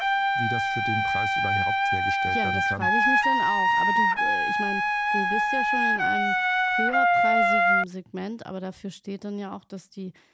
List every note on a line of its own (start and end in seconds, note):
0.00 2.77 G5
2.80 3.23 G#5
3.23 4.15 A#5
4.16 5.98 G#5
5.98 6.91 F#5
6.92 7.84 F5